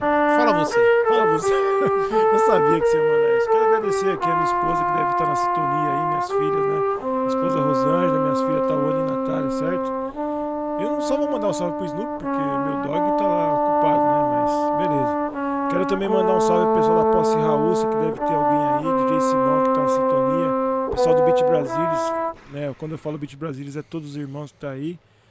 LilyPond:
\new Staff \with { instrumentName = "trombone" } { \time 4/4 \tempo 4 = 86 d'4 ais'8 a'8 g'4 a'4 | ais'4 a'8 g'8 f'2~ | f'4 g'4 c'2~ | c'2~ c'8 d'4.~ |
d'4. cis'4 d'4.~ | d'2 cis'4 a4~ | a2 d'4 c'4~ | c'2 b4 e'4 | }